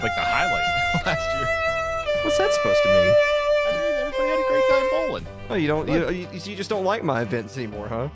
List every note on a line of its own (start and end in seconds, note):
0.00 1.03 F5
1.04 2.05 E5
2.05 4.11 D5
4.11 5.15 C5